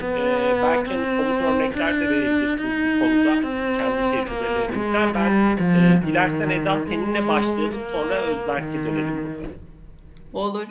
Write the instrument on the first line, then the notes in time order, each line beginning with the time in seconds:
cello
0.00 B3
0.85 C4
1.74 D4
2.58 D#4
3.42 C4
4.27 A#3
4.75 G#3
5.14 G3
5.59 F3
6.02 D#3
6.86 G#3
7.71 A#3
8.57 D#3